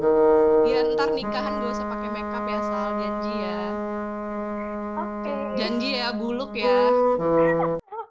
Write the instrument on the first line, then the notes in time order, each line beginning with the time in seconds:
bassoon
0.00 D#3
1.21 G#3
6.60 B3
7.18 E3